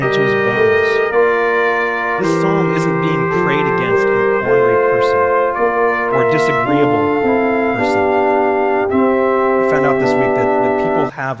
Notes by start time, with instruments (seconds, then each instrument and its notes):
0.00 tuba G3, trombone G4, horn A#4, trumpet D#5
0.55 tuba A3
1.10 tuba A#3, trombone F4, trumpet D5
2.19 tuba E3, trombone G4, trumpet C5
3.29 tuba F3, horn A4
3.87 tuba G3, horn A#4
4.43 tuba A3, trombone F4, horn C5
5.54 tuba A#3, horn A#4, trumpet D5
6.11 trumpet E5
6.65 tuba D4, horn A4, trumpet F5
7.23 tuba C4, trombone E4
7.75 tuba B3, trombone D4, horn G4
8.89 trombone C4, tuba C4, trumpet E5
10.00 tuba B3, trombone D4